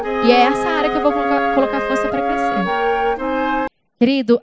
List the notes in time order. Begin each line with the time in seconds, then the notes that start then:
0.00 C4 G#4 D#5 G#5
0.30 C#5
0.52 D#5
0.79 F#5
1.06 C#4 C#5 F5
1.58 G#3 C5 D#5
2.11 C#4 C#5 F5
2.64 A#3 A#4 G5
3.16 C4 D#4 C5 G#5